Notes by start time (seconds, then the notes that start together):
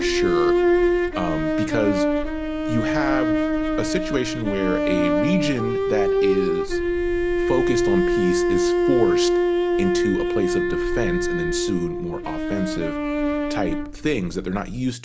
0.00 F4
1.13 D#4
1.70 D4
2.25 D#4
4.44 D4
5.57 G4
6.68 F4
12.23 D#4
12.78 D4